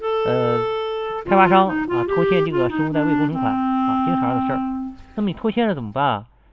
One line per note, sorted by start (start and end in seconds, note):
0.00 1.23 A4
1.25 1.65 F4
1.65 1.85 D#4
1.87 2.07 F4
2.07 2.48 G4
2.50 2.68 F4
2.68 2.89 D#4
2.90 3.30 D4
3.30 4.95 C4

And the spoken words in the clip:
呃，开发商啊拖欠这个施工单位工程款啊，经常的事儿。那么你拖欠了怎么办啊？